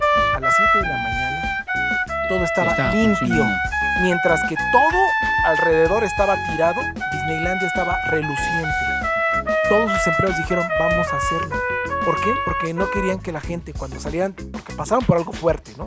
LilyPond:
\new Staff \with { instrumentName = "trumpet" } { \time 4/4 \tempo 4 = 146 d''4 e''4 g''2 | fis''4 e''2. | fis''4 gis''4 fis''4 gis''4 | a''2 gis''2~ |
gis''4 fis''2. | gis''4 fis''4 e''4 dis''4 | e''4 fis''8 e''8 dis''4 cis''4 | b'4 cis''2 b'4 | }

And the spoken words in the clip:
a las 7 de la mañana, todo estaba, limpio. Mientras que todo alrededor estaba tirado, Disneylandia estaba reluciente. Todos sus empleados dijeron, vamos a hacerlo. ¿Por qué? Porque no querían que la gente cuando salieran, porque pasaron por algo fuerte, ¿no?